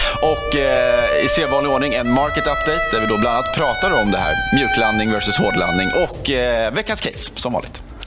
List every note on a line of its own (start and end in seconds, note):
0.01 2.04 D5
2.04 3.56 E5
3.59 4.06 F#5
4.06 5.04 G5
5.04 6.06 F#5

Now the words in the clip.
Och eh, i sedvanlig ordning en market update där vi då bland annat pratar om det här. Mjuklandning versus hårdlandning och eh, veckans case som vanligt.